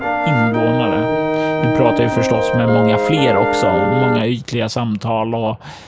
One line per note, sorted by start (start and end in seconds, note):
0.00 0.51 A#3
0.00 0.51 D4
0.00 2.11 A#4
0.00 0.53 F5
0.51 1.03 D#4
0.51 3.14 D#4
0.51 2.64 G5
1.08 1.58 D#3
1.58 1.84 D#4
1.84 2.10 D4
2.10 2.37 C4
2.10 3.14 C5
2.37 2.63 A#3
2.64 3.69 G#3
2.64 4.21 F5
3.14 4.21 D4
3.14 3.66 A#4
3.69 4.21 G3
3.69 4.21 G#4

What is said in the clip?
invånare. Du pratar ju förstås med många fler också. Många ytliga samtal och